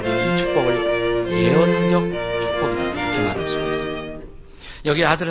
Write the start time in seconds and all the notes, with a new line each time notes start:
0.00 A3 F4 C5 F5
0.23 F3
0.43 A#3 D5
0.67 A#4
0.75 A4
0.84 A#2 A#4
1.24 F3 A4 C5
2.11 A#2 A#4 D5
2.50 A#3 F4
2.74 C4 D#5
2.92 A#2 D4 A#4 F5
3.12 G#4
3.32 D#3 A#3 G4 D#5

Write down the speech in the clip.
우리는 이 축복을 예언적 축복이다. 이렇게 말할 수가 있습니다. 여기 아들